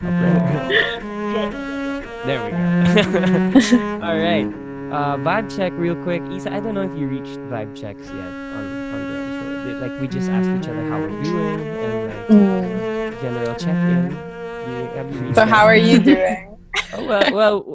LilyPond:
\new Staff \with { instrumentName = "cello" } { \time 4/4 \tempo 4 = 119 f4 c'8 ais8 gis4 cis'4 | ais4 f4 fis4 gis4 | gis,4 cis2.~ | cis1 |
cis'1 | fis4 dis4 gis4 a4 | ais4 a4 ais4 f4 | ais2 ais,4 f4 | }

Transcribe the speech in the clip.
I'll play it. there we go. All right. Uh, vibe check real quick. Isa, I don't know if you reached vibe checks yet on on the pro. Like we just ask each other how we're doing and like you Mm. know, general check in. Do you have you reached? So that? how are you doing? Oh, well, well,